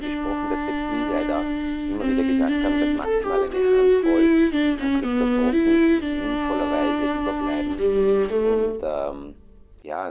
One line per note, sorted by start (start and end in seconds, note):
0.00 2.00 D4
2.00 2.48 C4
2.48 2.99 D4
3.04 3.23 A4
3.23 3.48 G4
3.52 4.02 F#4
4.03 4.52 E4
4.52 4.77 D4
4.79 5.03 C#4
5.03 5.53 B3
5.53 6.01 E4
6.01 7.77 D4
7.78 8.28 G3
8.29 8.80 A3